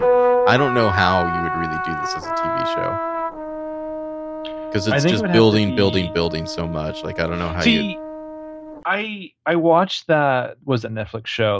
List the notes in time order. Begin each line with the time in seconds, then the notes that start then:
0.00 B3
0.57 F#4
2.23 E4
3.32 D#4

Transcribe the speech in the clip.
I don't know how you would really do this as a TV show because it's it just to building, be- building, building so much. Like I don't know how you. See, I I watched that was a Netflix show.